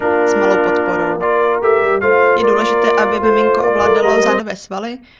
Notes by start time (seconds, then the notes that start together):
0.00 A#3 D4 F4 A#4
1.20 F4 A#4 D5
1.61 A3 G4 E5
1.81 G3
2.00 A3 F4 C5 F5
2.39 A#3 A#4 D5
3.21 A3 C5
3.59 A#3 A#4 D5
3.83 A3
4.01 G3 A#3 D#5
4.22 C4